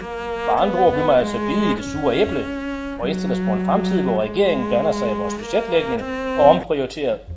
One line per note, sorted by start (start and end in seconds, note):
0.00 0.58 A#3
0.58 1.18 B3
1.21 1.78 G#3
1.78 2.98 C#4
3.01 4.20 F#3
4.20 5.39 G#3
5.39 5.99 A#3
5.99 6.59 C4